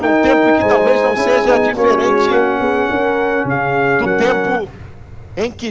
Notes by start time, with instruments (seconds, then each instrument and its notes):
0.00 tuba D#4, trombone D#4, horn A#4, trumpet G5
0.60 tuba G#3, horn C5, trumpet G#5
1.15 tuba C#4, trombone E4, horn G#4
1.46 tuba B3, trombone D#4
1.74 tuba A#3, trombone C#4, horn F#4, trumpet C#5
2.02 tuba G#3
2.30 tuba A#3, trumpet F#5
2.59 tuba B3, horn G#4
2.88 tuba C#4, horn A#4
3.44 tuba C#3, horn G#4, trumpet F5
4.03 tuba F#3, horn A#4, trumpet F#5